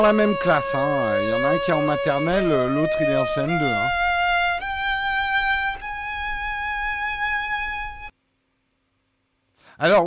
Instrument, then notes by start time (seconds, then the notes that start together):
violin
0.00 C#5
2.32 D#5
3.48 F5
4.60 G5
5.81 G#5